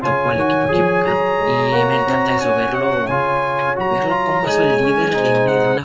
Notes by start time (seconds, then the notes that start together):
0.00 C#3 F4 C#5 G#5
0.34 D#3 F#4
0.68 F3 G#4
1.05 F#3 A#5
1.39 G#3
1.71 A#3 F#4
2.06 C4
2.40 C#4 G#5
2.74 F#5
3.07 C#3 F4 G#5
3.75 F#3 F#4 A#5
4.09 F4
4.45 G#3 D#4 G#5
4.82 C#4
5.12 D#4 C5
5.47 F#5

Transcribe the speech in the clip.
tocó el equipo equivocado. Y me encanta eso, verlo verlo como es el líder de una, de una